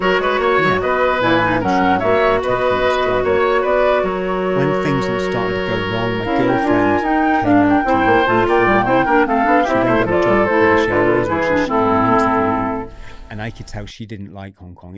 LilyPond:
<<
  \new Staff \with { instrumentName = "flute" } { \time 4/4 \tempo 4 = 149 cis''2 dis''4 gis''4 | fis''4 e''4 dis''2 | cis''4 d''4 cis''2~ | cis''2.~ cis''8 f''8 |
g''8 gis''4 g''4 f''8 g''4~ | g''8 a''8 g''2 f''4 | e''4 d''4 c''4 b'4~ | b'4 a'2. | }
  \new Staff \with { instrumentName = "oboe" } { \time 4/4 ais'8 b'8 cis''4 b'2 | ais'4 cis''4 b'2 | cis''4 b'4 ais'2~ | ais'1~ |
ais'2.~ ais'8 c''8~ | c''4 d''4 c''8 ais'8 a'4 | g'8 c''8 a'2. | gis'4 e'2. | }
  \new Staff \with { instrumentName = "clarinet" } { \time 4/4 fis'2. e'8 dis'8 | cis'4 fis'2.~ | fis'1~ | fis'2.~ fis'8 e'8~ |
e'8 f'4 dis'4 d'4 e'8~ | e'8 f'4. e'8 d'8 c'8 d'8 | e'4 f'4 e'4 f'4 | e'8 d'8 c'2. | }
  \new Staff \with { instrumentName = "bassoon" } { \time 4/4 fis8 gis8 ais8 fis8 b4 e4 | fis4 ais4 b2 | ais4 b4 fis2~ | fis2.~ fis8 cis'8~ |
cis'8 d'4 dis'4 d'4 c'8 | ais8 a8 ais8 g8 c'8 ais8 a8 b8 | c'8 a8 f8 g8 a4 d4 | e4 a,2. | }
>>